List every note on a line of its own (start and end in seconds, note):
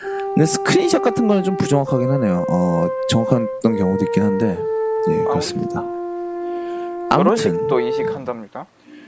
0.02 1.83 G4
1.84 3.64 C5
3.64 4.55 A#4
4.55 5.45 A4
5.45 7.26 F4
7.28 8.17 A4